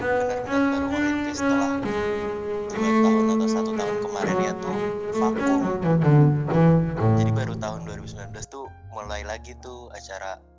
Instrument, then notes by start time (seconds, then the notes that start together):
double bass
0.00 B3
0.46 C#4
0.90 D4
1.36 C#4
1.84 G#3
2.76 A3
3.77 G#3
4.26 F#3
4.71 G#3
5.13 A3
5.39 C#4
5.61 F#3
5.83 E3
6.02 D3
6.52 E3
6.99 A2